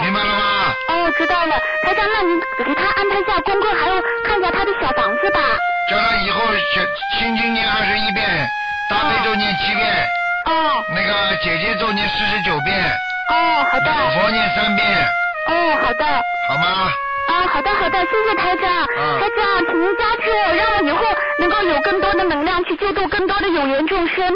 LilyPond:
\new Staff \with { instrumentName = "trumpet" } { \time 4/4 \tempo 4 = 86 c''4. d''8 dis''4 c''4~ | c''4 ais'2 d''4 | f''4 d''4 g''2 | gis''4 g''4 f''4 dis''4~ |
dis''4 gis''4 fis''4 f''4 | dis''8 f''4. dis''4 f''4 | cis''4 c''2 ais'4~ | ais'4 dis''4 d''4 dis''8 d''8 | }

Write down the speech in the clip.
明白了吗？哦，知道了，台长，那你给他安排一下功课，还有看一下他的小房子吧。叫他以后心心经念二十一遍，大悲咒念七遍。哦。那个姐姐咒念四十九遍。哦，好的。礼佛念三遍，哦，好的。好吗？啊，好的好的，谢谢台长。啊台长，请您加持我，让我以后能够有更多的能量去救助更多的有缘众生。